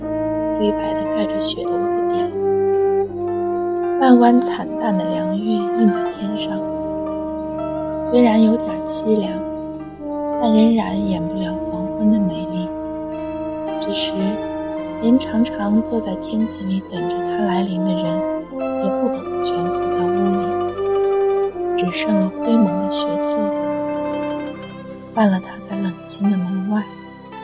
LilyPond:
\new Staff \with { instrumentName = "horn" } { \time 4/4 \tempo 4 = 78 dis'2 f'4 g'4 | f'2 dis'4 f'4 | dis'1~ | dis'4 d'4 dis'2~ |
dis'1~ | dis'2 f'4 dis'4 | c'4 f'2 g'4 | f'8 dis'8 d'2. | }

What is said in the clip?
灰白的盖着雪的屋顶。半弯惨淡的凉月映在天上，虽然有点凄凉，但仍然掩不了黄昏的美丽。只是，连常常坐在天井里等着它来临的人，也不得不蜷伏在屋里，只剩了灰蒙的血色，换了他在冷清的门外。